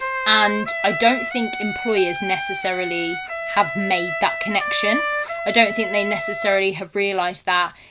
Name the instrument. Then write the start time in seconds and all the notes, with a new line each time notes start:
trumpet
0.00 C5
0.65 E5
1.30 F#5
1.96 G5
2.62 F#5
3.28 E5
4.59 D5
5.27 E5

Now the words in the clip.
And I don't think employers necessarily have made that connection. I don't think they necessarily have realised that